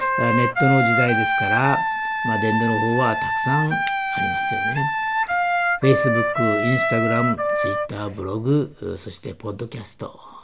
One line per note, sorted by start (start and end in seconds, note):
0.00 0.53 C5
0.55 1.07 F5
1.07 1.60 G5
1.62 3.70 A5
3.70 4.74 G5
4.74 5.27 A5
5.27 5.80 F5
5.82 6.34 D5
6.34 7.37 E5
7.37 7.90 D5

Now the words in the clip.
ネットの時代ですから、まあ、伝道の方はたくさんありますよね。Facebook、Instagram、Twitter、ブログ、そしてポッドキャスト、